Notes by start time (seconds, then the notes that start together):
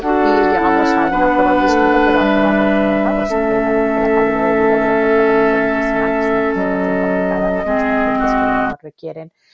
0.00 D4 F#4 A4 F#5
0.55 C#4 E4
1.10 B3 D4 B4
1.65 A3
2.18 G3 E5
3.27 A3 C#4 A4
6.54 F#3 D#5
7.65 G#3 C4 G#4
8.18 F#4